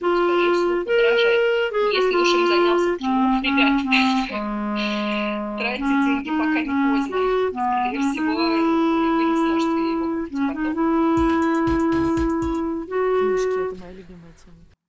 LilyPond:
\new Staff \with { instrumentName = "clarinet" } { \time 4/4 \tempo 4 = 140 f'2 ais'2 | gis'8 fis'8 f'2 c'4 | cis'4 c'4 gis2~ | gis4. cis'4 dis'4 cis'8~ |
cis'8 fis'4 b4 cis'8 dis'8 e'8~ | e'1 | cis'8 dis'8 e'2.~ | e'2 fis'2 | }